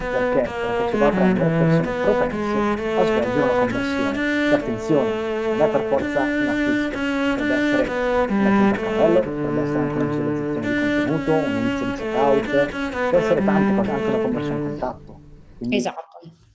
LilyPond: \new Staff \with { instrumentName = "cello" } { \time 4/4 \tempo 4 = 130 b4 ais4 gis8 fis8 e4 | b4 gis4 a4 b4 | cis'4 d'4 a2~ | a4 d'2 cis'4 |
d'4 b4 g4 a4 | d2. d'4 | cis'2 a4 d'8 cis'8 | b8 a8 g4 a4 d4 | }